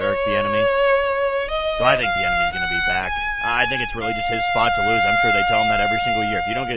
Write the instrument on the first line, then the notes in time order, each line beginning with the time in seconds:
violin
0.00 C#5
1.48 D#5
2.02 F5
2.52 F#5
3.02 G#5
4.00 F5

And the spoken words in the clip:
Eric Bieniemy. So I think Bieniemy's going to be back. I think it's really just his spot to lose. I'm sure they tell him that every single year. If you don't get